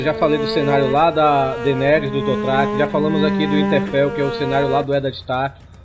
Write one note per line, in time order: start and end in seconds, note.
0.00 0.96 A3
0.96 1.93 A#3
1.94 2.89 G#3
2.89 3.86 G3
3.88 4.84 A#3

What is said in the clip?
Já falei do cenário lá da Daenerys, do Dothraki. Já falamos aqui do Interfell, que é o cenário lá do Eddard Stark.